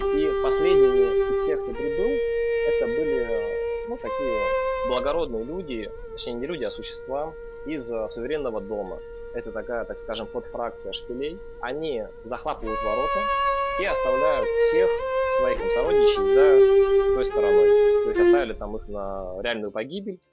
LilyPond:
\new Staff \with { instrumentName = "viola" } { \time 4/4 \tempo 4 = 104 g'2. ais'4~ | ais'2. c''4~ | c''4 ais'2.~ | ais'1~ |
ais'1~ | ais'2 cis''2 | c''4 ais'4 c''4 ais'8 gis'8 | g'2 gis'4. f'8 | }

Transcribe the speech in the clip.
И последними из тех, кто прибыл, это были, ну, такие благородные люди, точнее не люди, а существа из э, суверенного дома. Это такая, так скажем, подфракция шпилей. Они захлапывают ворота и оставляют всех своих там сородичей за той стороной. То есть оставили там их на реальную погибель.